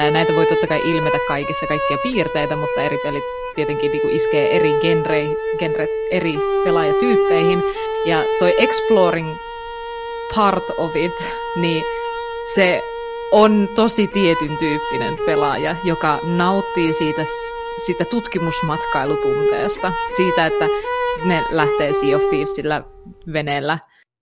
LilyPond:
\new Staff \with { instrumentName = "violin" } { \time 4/4 \tempo 4 = 85 a'4 b'4 cis''4 b'4~ | b'4 a'2.~ | a'4 g'2 a'4~ | a'4 ais'2.~ |
ais'1 | b'8 ais'4 gis'8 ais'2~ | ais'2 b'8 ais'8 gis'4 | ais'8 b'8 gis'8 b'8 ais'8 gis'8 g'4 | }